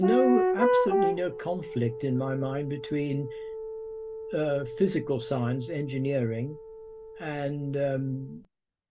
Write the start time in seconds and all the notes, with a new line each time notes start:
0.01 F#4
0.58 B4
0.89 G4
1.16 A4